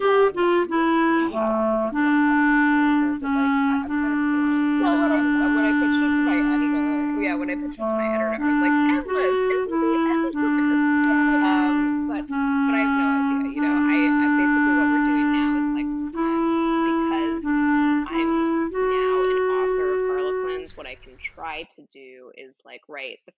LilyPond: \new Staff \with { instrumentName = "clarinet" } { \time 4/4 \tempo 4 = 93 g'8 f'8 e'4 a4 d'4~ | d'4 cis'4 d'2~ | d'1 | a4 d'4 fis'4 e'4 |
d'2. cis'4~ | cis'4 d'2.~ | d'4 e'2 d'4 | e'4 fis'2. | }